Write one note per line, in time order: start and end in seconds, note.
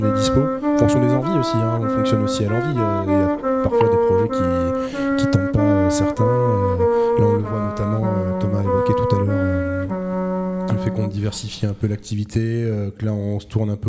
0.00 0.60 C4
0.60 1.21 D4
1.21 1.80 E4
1.80 2.42 C4
2.47 2.74 F4
2.74 3.05 E4
3.05 3.36 D4
3.42 3.69 C4
3.69 4.27 A#3
4.27 4.89 C4
4.92 5.54 C#4
5.55 6.15 D4
6.15 6.77 B3
6.77 7.39 A#3
7.43 8.00 G#3
8.00 8.62 F#3
8.63 9.25 B3
9.25 9.87 C#4
9.89 11.12 F#3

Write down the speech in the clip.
des dispos, en fonction des envies aussi. hein. On fonctionne aussi à l'envie. Euh, Il y a parfois des projets qui qui tentent pas euh, certains. Et, euh, là, on le voit notamment, euh, Thomas a évoqué tout à l'heure. le fait qu'on diversifie un peu l'activité, euh, que là on se tourne un peu